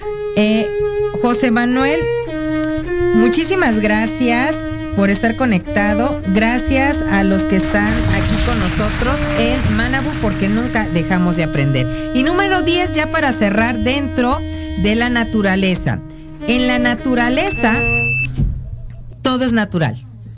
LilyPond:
\new Staff \with { instrumentName = "viola" } { \time 4/4 \tempo 4 = 106 gis'2. ais'4 | dis'4 f'4 dis'2~ | dis'2 d'4 dis'4~ | dis'1 |
d'4 dis'2.~ | dis'1~ | dis'1~ | dis'4 d'4 dis'4 ais4 | }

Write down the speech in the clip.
Eh, José Manuel, muchísimas gracias por estar conectado. Gracias a los que están aquí con nosotros en Manabu porque nunca dejamos de aprender. Y número 10 ya para cerrar dentro de la naturaleza. En la naturaleza todo es natural.